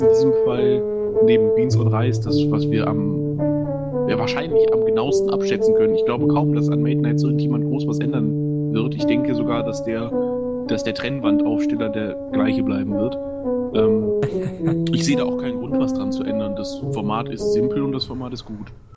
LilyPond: \new Staff \with { instrumentName = "tuba" } { \time 4/4 \tempo 4 = 107 a4 gis4 a4 a,4 | d2 d'8 cis'8 b4 | a4 g4 a4 d4~ | d1 |
d'4 cis'4 b4 cis'4 | d'4 cis'4 c'4 cis'4 | b8 a8 gis8 fis8 e4 b4 | c'4 cis'4 cis4 gis4 | }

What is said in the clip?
in diesem Fall neben Beans und Reis das, was wir am, ja, wahrscheinlich am genauesten abschätzen können. Ich glaube kaum, dass an Mate Nights irgendjemand groß was ändern wird. Ich denke sogar, dass der, dass der Trennwandaufsteller der gleiche bleiben wird. Ähm, ich sehe da auch keinen Grund, was dran zu ändern. Das Format ist simpel und das Format ist gut.